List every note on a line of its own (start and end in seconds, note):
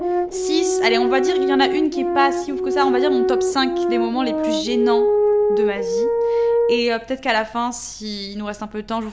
0.00 0.27 F4
0.31 1.91 F#4
1.91 2.45 F4
2.47 3.56 F#4
3.57 4.11 F4
4.13 4.65 D#4
4.65 5.74 G#4
5.75 6.83 A#4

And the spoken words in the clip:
six. Allez, on va dire, il y en a une qui est pas si ouf que ça. On va dire mon top 5 des moments les plus gênants de ma vie. Et euh, peut-être qu'à la fin, s'il nous reste un peu de temps, je vous